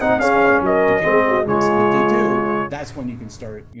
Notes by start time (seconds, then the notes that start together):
0.00 C4 D#4 D#5 F#5
0.18 C#4 G#4 F5
0.61 F#3 A#4 D#5
1.02 G#3 C4 G#4
1.28 F#4
1.44 C#3 G#3 F4 C#5